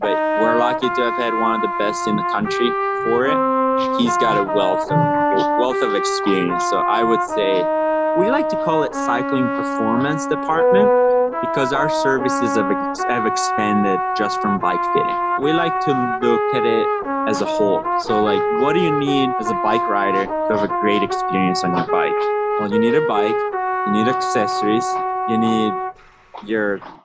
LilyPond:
\new Staff \with { instrumentName = "trombone" } { \time 4/4 \tempo 4 = 74 dis'4 f'2 g'4 | c'4 f'8 dis'8 d'4 g'4 | f'4 dis'2 cis'4~ | cis'4 b4 e'8 dis'8 cis'4 |
fis'2 f'4 fis'4 | gis'4 cis'8 dis'8 f'16 fis'16 gis'4 fis'8 | f'4 dis'8 f'8 fis'4 gis'4 | ais'8 gis'8 fis'2. | }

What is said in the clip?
but we're lucky to have had one of the best in the country for it. He's got a wealth of wealth of experience. So I would say we like to call it cycling performance department because our services have, have expanded just from bike fitting. We like to look at it as a whole. So like what do you need as a bike rider to have a great experience on your bike? Well, you need a bike, you need accessories, you need your